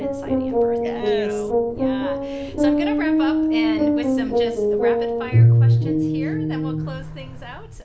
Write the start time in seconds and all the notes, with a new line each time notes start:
0.00 C#4
0.28 C4
0.52 A#3
1.00 G#3
1.49 A#3
1.78 C4
2.01 C#4
2.57 D4
3.01 D#4
3.78 D4
4.03 C4
4.31 A#3
4.55 G#3
4.79 A#3
5.32 A#2
5.80 D#3